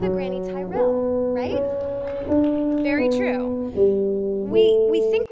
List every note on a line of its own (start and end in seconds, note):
0.00 0.73 F#3
0.74 1.49 B3
1.50 2.25 C#4
2.28 2.97 D4
2.97 3.72 B3
3.75 4.50 G3
4.51 5.26 A3